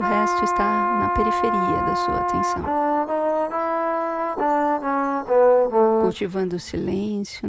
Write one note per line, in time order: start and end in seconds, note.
0.00 2.61 F4
2.65 3.07 D4
3.07 3.50 D#4
3.50 4.37 E4
4.39 4.81 D4
4.81 5.24 C#4
5.27 5.69 B3
5.69 6.13 A3